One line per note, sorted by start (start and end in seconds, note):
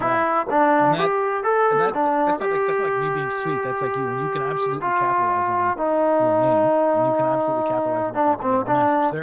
0.00 0.46 E4
0.50 0.98 D4
0.98 1.43 G4
1.43 1.91 A4
1.94 2.40 D4
2.40 4.80 G4
4.81 5.77 F4
5.77 8.13 D#4
8.13 8.37 D4
8.41 8.65 C4
8.66 9.14 D4